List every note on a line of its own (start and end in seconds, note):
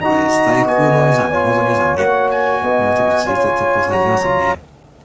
0.00 0.65 D#4
0.00 1.32 F#4
0.00 1.29 D#5
0.00 0.65 A#5
0.65 1.95 B3
0.65 1.97 G#5
1.29 1.97 F4
1.29 2.60 C#5
1.96 2.61 A#3
1.96 3.25 F#4
1.96 2.29 F#5
2.30 3.92 G#5
2.62 3.27 B3
2.62 3.26 D#5
3.25 3.92 C#4
3.25 3.89 F4
3.25 4.55 C#5
3.89 4.55 F#3
3.89 4.22 F#4
3.89 4.55 A#5
4.23 4.55 F4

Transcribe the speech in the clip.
これ、スタイフの皆さんね、本当に皆さんね、いろんなとこツイッター投稿されてますよね。